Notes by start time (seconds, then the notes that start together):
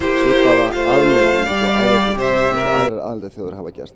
0.00 A#3 E4 G4 C5
0.70 A3 F4 C5 F5
1.45 G3 G4 D5
2.16 C3 C5 E5
2.54 A#4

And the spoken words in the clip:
svipaða aðlögun eins og, aðrir, eins og aðrar aðeldi þjóður hafa gert.